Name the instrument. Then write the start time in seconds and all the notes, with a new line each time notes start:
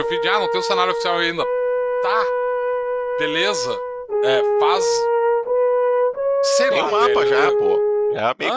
horn
0.00 A#4
1.36 B4
4.09 G#4
4.75 A#4
5.45 B4
6.14 C#5
6.82 G#4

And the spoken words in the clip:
Ophidian? Ah, não tem o cenário oficial ainda. Tá. Beleza é, faz. Sei tem lá. Tem o mapa velho, já, pô. Já é meio Hã?